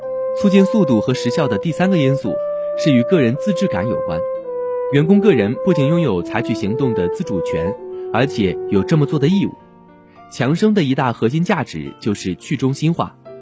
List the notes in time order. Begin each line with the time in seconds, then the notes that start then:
0.00 C5
1.10 B4
1.68 C5
2.23 D5
3.33 C5
4.43 B4
4.98 G4
5.52 C5
6.13 E4
6.65 A4
7.21 B4
7.78 F#4